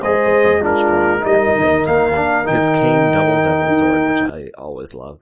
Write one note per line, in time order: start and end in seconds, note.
0.00 1.24 G#3
0.00 0.61 G#4
0.00 0.59 C5
0.00 0.63 D#5
0.59 1.19 D4
0.59 1.21 F4
0.59 1.24 A#4
1.19 1.55 G3
1.19 2.11 D#4
1.19 4.30 A#4
1.19 1.86 D#5
1.55 1.86 D#3
1.86 2.45 A#3
1.86 2.47 F5
2.15 2.44 D4
2.44 3.67 D#3
2.44 4.28 D#4
2.44 4.30 G5
3.67 4.28 D#4